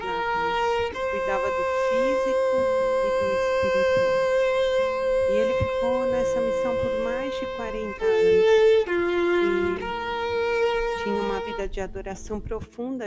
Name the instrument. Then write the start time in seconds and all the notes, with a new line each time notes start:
violin
0.00 A#4
0.93 C5
7.98 A4
8.86 F4
9.80 A#4